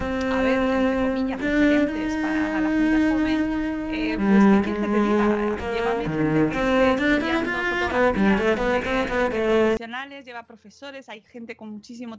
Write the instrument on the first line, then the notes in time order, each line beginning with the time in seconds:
cello
0.00 C4
1.41 D4
1.87 D#4
4.17 G3
4.65 G#3
5.58 A#3
6.06 D#3
6.53 C4
6.98 D4
7.21 E4
7.45 F4
7.90 B3
8.15 G3
8.37 A3
8.57 B3
8.84 C4
9.08 B3
9.31 A3